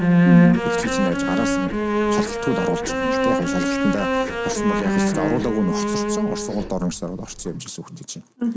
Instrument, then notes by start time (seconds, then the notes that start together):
cello
0.00 F3
0.55 A#3
0.85 C4
1.12 C#4
1.71 G#3
2.26 A#3
2.88 C4
3.42 C#4
3.98 C4
4.29 A#3
4.55 G#3
4.84 G3
5.12 D#3
5.44 G#3